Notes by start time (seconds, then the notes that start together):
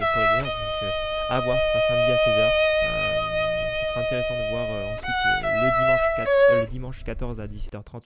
0.00 E5
0.44 D#5
5.02 F#5
5.43 E5
6.25 C#5